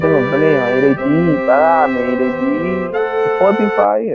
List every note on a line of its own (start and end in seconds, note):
0.00 0.96 G3
0.00 2.92 G4
0.00 0.96 B4
0.00 0.97 D5
0.97 1.93 C4
0.97 3.85 C5
0.97 2.91 E5
1.93 2.89 B3
2.89 3.85 A3
2.89 3.85 A4
2.89 3.85 F#5